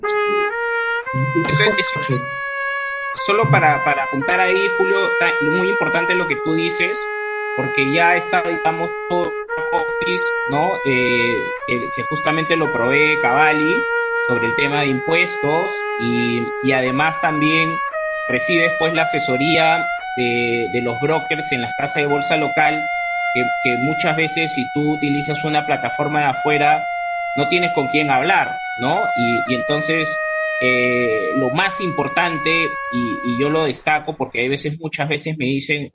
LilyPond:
\new Staff \with { instrumentName = "trumpet" } { \time 4/4 \tempo 4 = 57 gis'8 ais'8 c''4 cis''4 c''4 | ais'2 gis'2~ | gis'4 ais'4 b'4 cis''4 | ais'2 gis'2 |
cis''4 dis''4 f''4 fis''4~ | fis''4 f''2 fis''4~ | fis''4 f''2 fis''8 f''8 | dis''2 cis''2 | }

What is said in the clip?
Este, y, solo para, apuntar ahí, Julio, muy importante lo que tú dices, porque ya está, digamos, todo Office, ¿no? Eh, que, justamente lo provee Cavalli sobre el tema de impuestos y, además también recibes pues la asesoría de, los brokers en las casas de bolsa local, que, muchas veces si tú utilizas una plataforma de afuera, no tienes con quién hablar, ¿no? y entonces eh, lo más importante, y, yo lo destaco porque hay veces, muchas veces me dicen,